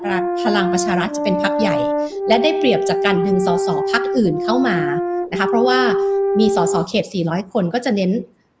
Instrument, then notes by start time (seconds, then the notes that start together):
horn
0.00 F4
1.05 D4
2.11 G4
4.23 F4
5.31 G4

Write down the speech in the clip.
พลังประชารัฐจะเป็นพักใหญ่และได้เปรียบจากการดึงสสพักอื่นเข้ามานะคะเพราะว่า มีสสเขต 400 คนก็จะเน้น